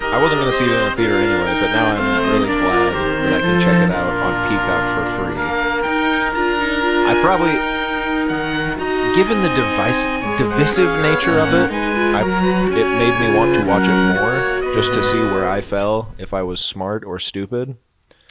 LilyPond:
<<
  \new Staff \with { instrumentName = "oboe" } { \time 4/4 \tempo 4 = 123 dis''2 f''4 g''4 | f''8 dis''8 d''4 c''2 | ais'2. f''4 | g''4 ais''4. gis''8 g''4~ |
g''4 fis''4 ais''4 gis''4~ | gis''4. fis''8 f''4 fis''4 | gis''4 ais''4 gis''2 | fis''2 dis''2 | }
  \new Staff \with { instrumentName = "oboe" } { \time 4/4 ais'4 c''4 ais'2 | c''4 ais'2 a'4 | f'2. ais'4~ | ais'1~ |
ais'2 dis''2~ | dis''4 cis''8 c''8 cis''2 | b'4 ais'8 b'8 cis''4. b'8 | ais'4 cis''4 b'2 | }
  \new Staff \with { instrumentName = "viola" } { \time 4/4 g'2 f'4 dis'8 d'8 | c'4 d'8 f'8 g'8 c'8 f'8 dis'8 | d'1 | dis'4 f'8 dis'8 f'4 dis'4~ |
dis'2 fis'4 dis'4~ | dis'4 gis'2 cis'4 | dis'8 f'8 fis'2 f'4 | cis'4 fis'2. | }
  \new Staff \with { instrumentName = "cello" } { \time 4/4 dis'8 d'8 c'4 d'4 dis'4 | a4 ais4 dis4 f4 | ais,2. ais4 | dis'4 d'2 dis'4~ |
dis'4 dis4 dis'4 c'4~ | c'4 gis4 cis'8 b8 ais4 | gis4 fis4 cis'4 cis4 | fis4 ais4 b2 | }
>>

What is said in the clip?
I wasn't going to see it in a theater anyway, but now I'm really glad that I can check it out on Peacock for free. I probably, given the device divisive nature of mm-hmm. it, I it made me want to watch it more just to mm-hmm. see where I fell if I was smart or stupid.